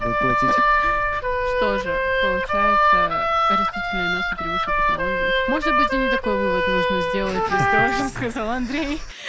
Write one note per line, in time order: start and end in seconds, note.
0.00 1.22 D5
1.22 1.84 B4
1.84 2.47 C5
2.48 3.09 D5
3.09 3.72 E5
3.72 4.35 F5
4.37 4.66 E5
4.66 4.97 D5
4.97 5.60 C5
5.61 5.89 D5
5.89 6.20 C5
6.23 7.32 B4
7.34 7.49 A4
7.49 8.11 G4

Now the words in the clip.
будет платить. Что же, получается, растительное мясо превыше технологий. Может быть, и не такой вывод нужно сделать из того, что сказал Андрей.